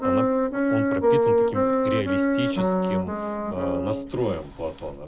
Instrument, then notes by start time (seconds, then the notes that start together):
bassoon
0.00 C4
0.50 C#4
1.00 A#3
1.53 C4
2.04 C#4
2.55 F#3
3.05 G#3
3.55 C#3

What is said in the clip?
она, он пропитан таким реалистическим э, настроем Платона.